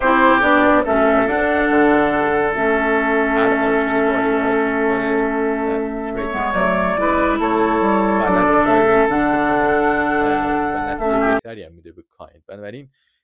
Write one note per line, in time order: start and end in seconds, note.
0.00 0.42 C4
0.00 0.41 E4
0.00 0.82 G4
0.00 0.41 C5
0.41 0.84 B3
0.41 0.83 D4
0.41 0.84 D5
0.84 1.26 A3
0.84 1.27 C#4
0.84 6.12 A4
0.84 1.28 E5
1.26 1.68 D4
1.26 2.54 D4
1.26 2.51 F#5
1.70 2.55 D3
2.51 6.33 A3
2.51 6.31 C#4
2.51 6.52 E5
6.16 7.00 C#5
6.31 6.54 G#3
6.31 6.52 B3
6.52 6.96 F#3
6.52 6.97 A3
6.52 7.37 D5
6.97 7.39 G#3
6.97 8.24 E4
6.97 7.39 B4
7.39 7.80 A3
7.39 11.20 A4
7.39 8.25 C#5
7.80 8.23 G3
8.25 8.46 F#3
8.25 8.86 D4
8.25 8.65 D5
8.46 8.67 D3
8.65 9.07 A3
8.65 9.07 E5
8.86 9.07 C#4
9.07 10.97 D3
9.07 11.00 D4
9.07 10.98 F#5
10.98 11.39 A3
10.98 11.39 C#4
10.98 11.39 E5
11.20 11.39 G4